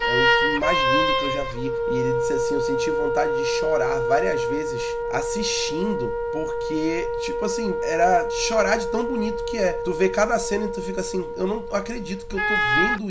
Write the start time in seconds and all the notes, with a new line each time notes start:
0.00 A#4
0.62 C5
1.54 A#4
12.35 G#4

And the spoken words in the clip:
É o filme mais lindo que eu já vi. E ele disse assim: Eu senti vontade de chorar várias vezes assistindo, porque, tipo assim, era chorar de tão bonito que é. Tu vê cada cena e tu fica assim: Eu não acredito que eu tô vendo